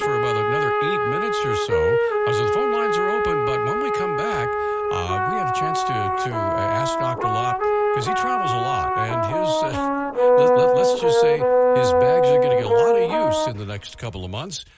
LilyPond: \new Staff \with { instrumentName = "trombone" } { \time 4/4 \tempo 4 = 142 gis'1 | ais'4 gis'2.~ | gis'1 | fis'2. e'4~ |
e'4 fis'4 gis'4 fis'4~ | fis'4. e'8 dis'4 cis'4 | b2 ais4 b4~ | b2 ais4 dis'4 | }